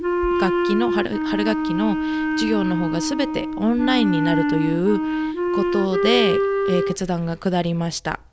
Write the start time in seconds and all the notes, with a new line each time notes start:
0.00 F4
1.08 D#4
3.75 D4
4.81 D#4
5.33 F4
5.89 G4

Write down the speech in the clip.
楽器の春学期の授業の方が全てオンラインになるということで、えー、決断が下りました。